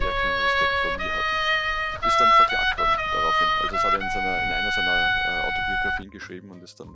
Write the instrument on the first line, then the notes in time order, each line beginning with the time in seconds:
oboe
0.00 C#5
0.98 D#5
2.01 E5
2.48 F#5
2.77 E5
2.97 D#5
3.72 E5
4.00 F#5